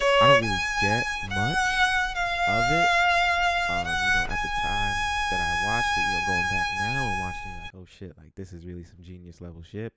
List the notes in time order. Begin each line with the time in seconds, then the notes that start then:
0.00 C#5
0.41 G#5
1.30 F#5
2.14 F5
3.84 F#5
4.30 G#5